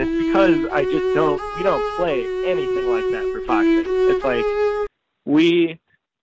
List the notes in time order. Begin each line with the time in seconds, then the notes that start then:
0.00 E4
0.70 F#4
1.38 G#4
2.08 F#4
3.49 E4
3.85 F#4
4.21 G#4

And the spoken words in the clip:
it's because I just don't we don't play anything like that for Foxing. It's like we